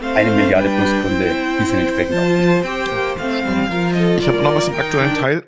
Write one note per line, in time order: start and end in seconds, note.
0.00 0.53 A3
0.00 0.53 C4
0.00 0.54 C5
0.00 0.54 F5
0.53 1.03 G3
0.53 1.07 D4
0.53 1.05 B4
0.53 2.11 G5
1.03 2.08 C4
1.03 2.10 E4
1.03 3.68 C5
2.10 2.62 F3
2.10 2.63 F4
2.10 2.62 A5
2.62 2.88 C4
2.62 3.18 G4
2.62 3.15 G5
2.88 3.15 A#3
3.18 3.45 A3
3.18 3.69 C4
3.18 3.92 F5
3.45 3.69 G3
3.68 4.21 F3
3.68 4.74 F4
3.68 3.94 A#4
3.92 4.21 A4
3.92 4.18 D#5
4.21 4.75 A#3
4.21 5.24 A#4
4.21 4.72 D5
4.72 5.24 D#3
4.72 4.99 D#4
4.72 5.24 G5
4.99 5.24 D4